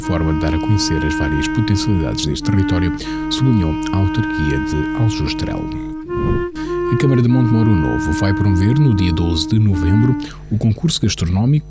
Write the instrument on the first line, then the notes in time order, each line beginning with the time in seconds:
clarinet
0.00 D#4
2.39 D4
3.01 D#4
6.05 F4
6.51 D#4
6.65 F4
7.25 D#4
9.67 D4